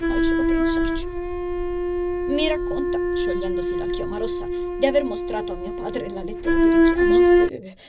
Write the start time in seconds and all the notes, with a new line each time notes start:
0.00 E4
1.01 F4
6.45 E4
6.97 F4